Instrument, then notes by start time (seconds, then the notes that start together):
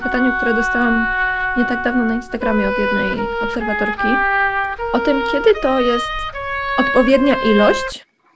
oboe
0.00 F#4
2.40 B4
3.17 A#4
3.59 G#4
3.97 G4
4.78 A#4
5.53 D#5
6.33 C#5
7.11 C5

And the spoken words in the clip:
pytaniu, które dostałam nie tak dawno na Instagramie od jednej obserwatorki, o tym, kiedy to jest odpowiednia ilość